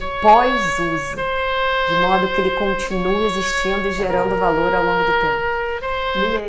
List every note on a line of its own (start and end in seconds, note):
0.00 1.16 C#5
1.16 2.89 C5
2.89 4.06 C#5
4.08 5.81 A#4
5.81 6.39 C5